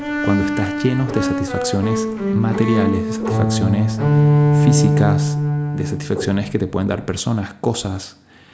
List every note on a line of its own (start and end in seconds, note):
0.00 1.08 D4
1.12 1.47 C#4
1.47 1.82 B3
1.82 2.17 A3
2.17 2.53 G3
2.55 3.27 A3
3.28 4.00 A2
4.00 6.16 D3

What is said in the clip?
cuando estás lleno de satisfacciones materiales, de satisfacciones físicas, de satisfacciones que te pueden dar personas, cosas,